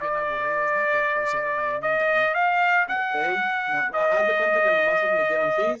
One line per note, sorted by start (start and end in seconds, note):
0.00 1.82 D5
1.82 2.34 D#5
2.34 2.86 F5
2.88 3.92 F#5
3.92 5.75 D#5